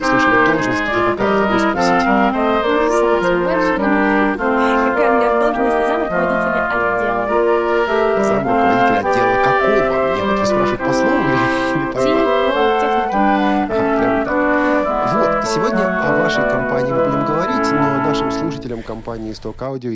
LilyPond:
<<
  \new Staff \with { instrumentName = "flute" } { \time 4/4 \tempo 4 = 103 c''4. d''8 dis''4 f''4 | dis''8 d''4 c''4 ais'4 c''8~ | c''8 d''4 dis''2 d''8~ | d''4. e''4 f''4 g''8~ |
g''8 e''4 d''4 c''4.~ | c''8 e''4 fis''4 g''8 fis''8 e''8~ | e''8 d''2 cis''4 b'8 | d''8 b'4. a'2 | }
  \new Staff \with { instrumentName = "oboe" } { \time 4/4 g'4 gis'4 ais'4 a'8 ais'8 | c''4 ais'4 a'8 g'4 f'8~ | f'4. g'4 f'4.~ | f'8 ais'2 c''4 d''8~ |
d''4 c''4 b'8 g'4.~ | g'8 c''2 b'4 a'8 | g'8 fis'4 e'4. fis'4~ | fis'4 e'2. | }
  \new Staff \with { instrumentName = "clarinet" } { \time 4/4 dis'4. f'8 g'8 e'8 c'4~ | c'8 d'16 dis'16 f'4 dis'8 d'4 c'8~ | c'8 ais2 a4 ais8~ | ais8 f'4 g'4 c'4 g'8~ |
g'2 f'8 e'4.~ | e'8 g'4 a'4 d'4 cis'8~ | cis'8 d'4 b8 gis8 a4.~ | a4 gis4 cis'2 | }
  \new Staff \with { instrumentName = "bassoon" } { \time 4/4 c'8 ais8 gis4 g4 f8 g8 | a8 ais4 f4 g4 a8~ | a8 ais4 dis4 f4 ais,8~ | ais,8 ais4 a8 g8 a4 b8~ |
b8 c'4 g4 c4.~ | c8 c'8 b8 a4 g4 a8~ | a8 b4 gis8 e8 a8 fis8 d8 | b,4 e4 a,2 | }
>>